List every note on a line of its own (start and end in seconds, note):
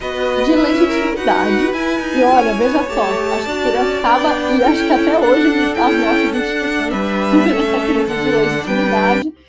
0.00 0.59 B3
0.00 0.59 F#4
0.00 0.87 B4
0.00 0.55 D#5
0.55 1.16 C#4
0.55 1.17 E4
0.55 1.12 E5
0.87 1.15 A#4
1.15 1.73 D#4
1.15 1.72 F#4
1.15 2.31 B4
1.15 1.73 F#5
1.72 2.87 E4
1.72 2.00 E4
1.72 2.88 G#5
2.00 2.29 D#4
2.31 2.60 C#4
2.31 3.44 C#5
2.61 2.89 B3
2.88 3.46 A3
2.88 3.45 G4
2.88 4.04 A5
3.44 3.74 D4
3.44 4.03 F#4
3.44 4.59 D5
3.76 4.03 C#4
4.03 4.60 B3
4.03 4.60 D4
4.03 5.20 G5
4.61 5.18 C#4
4.61 5.19 E4
4.61 6.92 A4
5.19 5.77 D4
5.19 5.75 D4
5.19 5.74 F#5
5.74 6.36 C#4
5.74 6.33 E4
5.74 6.32 G5
6.33 7.49 D4
6.33 6.92 D4
6.33 6.90 F#5
6.90 7.49 G3
6.90 7.49 B4
6.90 8.06 E5
7.50 8.07 A3
7.50 8.07 C#4
7.50 8.66 A4
8.07 8.65 D3
8.07 9.22 D4
8.07 8.65 F#5
8.66 9.22 G3
8.66 9.22 B4
8.66 9.22 G5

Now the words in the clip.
de legitimidade e olha, veja só, acho que Piracicaba e acho que até hoje as nossas instituições vivem essa crise de legitimidade